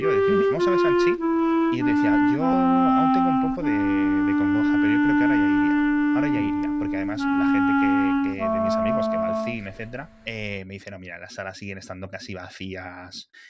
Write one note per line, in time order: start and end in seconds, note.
0.00 0.56 G4
0.56 1.16 F4
1.17 1.77 E4
1.77 2.37 D4
2.37 3.57 C4
3.59 7.16 D4
7.16 8.36 C#4
8.36 9.56 A3